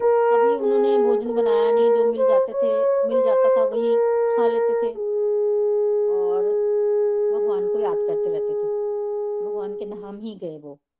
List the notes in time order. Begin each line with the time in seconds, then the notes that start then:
0.00 A#4
0.60 G#4
1.25 A#4
2.16 C5
2.51 C#5
3.10 C5
3.71 A#4
4.95 G#4